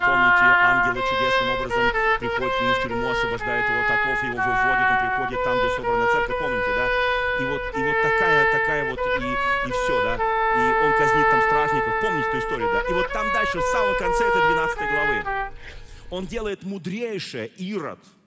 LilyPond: \new Staff \with { instrumentName = "oboe" } { \time 4/4 \tempo 4 = 124 f'2 c''4. ais'8 | a'8 ais'8 c''4 ais'4 gis'4~ | gis'4 fis'2 b'4 | ais'4 b'2. |
a'2~ a'8 b'8 cis''4 | b'4 a'2.~ | a'2 ais'8 b'8 cis''4 | b'4 ais'4. gis'4 g'8 | }